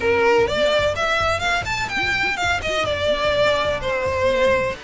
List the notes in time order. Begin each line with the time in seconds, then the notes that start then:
0.00 A#4
0.47 D5
0.95 E5
1.39 F5
1.65 A5
1.89 G5
2.36 F5
2.61 D#5
2.85 D5
3.80 C5